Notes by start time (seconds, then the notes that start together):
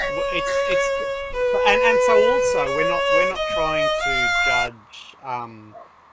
0.00 C#5
1.32 B4
2.66 C#5
3.35 D#5
4.00 F5